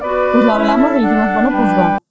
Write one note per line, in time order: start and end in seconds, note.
0.00 0.51 B3
0.00 0.53 F#4
0.00 0.77 B4
0.00 0.50 D5
0.50 1.01 C#4
0.50 0.99 E4
0.50 1.00 E5
0.77 1.48 A4
0.99 1.98 D4
0.99 1.51 D4
0.99 1.51 F#5
1.48 1.98 G3
1.48 1.98 B4
1.48 1.98 G5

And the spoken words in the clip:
pues lo hablamos y dijimos, bueno, pues va.